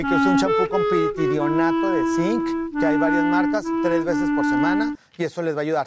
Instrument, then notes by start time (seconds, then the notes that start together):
clarinet
0.01 C#4
0.45 A4
0.69 G#4
1.14 F#4
1.36 E4
2.71 D4
3.61 E4
4.05 D4